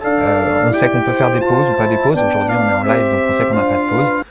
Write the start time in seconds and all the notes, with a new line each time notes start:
0.00 D4 A4 D5 F5
0.68 E4 G4 G5
1.05 C5
1.40 F4 A5
1.77 E4
2.10 B3 D4 D5 G5
2.48 F5
2.81 C4 G4 C5 E5
3.52 D4 F4 F5
3.87 B4